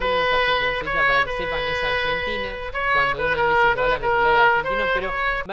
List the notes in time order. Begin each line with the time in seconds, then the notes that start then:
0.00 B4
0.85 C#5
1.26 B4
2.73 C#5
3.18 B4
3.36 A#4
3.76 B4
4.02 A#4
4.64 C5
5.01 C#5